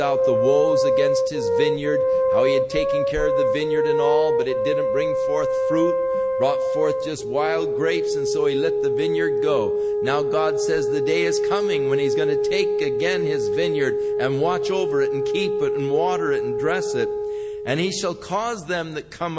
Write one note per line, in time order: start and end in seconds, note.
0.00 1.33 C5
1.33 1.78 A#4
1.82 2.69 C5
2.69 3.13 C#5
3.16 3.58 C5
3.58 4.47 A#4
4.47 7.16 C5
7.17 18.37 G#4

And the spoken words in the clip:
out the woes against his vineyard, how he had taken care of the vineyard and all, but it didn't bring forth fruit brought forth just wild grapes, and so he let the vineyard go. Now God says the day is coming when he's going to take again his vineyard and watch over it and keep it and water it and dress it. And he shall cause them that come